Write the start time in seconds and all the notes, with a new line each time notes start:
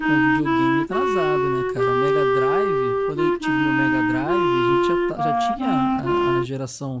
0.00 D#4
0.42 E4
0.89 F#4
1.75 G4
3.15 F4
3.40 D#4
4.25 F4
5.14 A#3
5.57 C4
6.03 F4